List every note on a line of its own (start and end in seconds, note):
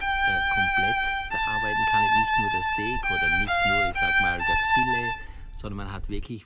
0.00 1.30 G5
1.30 3.02 A5
3.02 3.46 G5
3.47 3.91 F5
3.94 4.38 G5
4.39 5.26 A5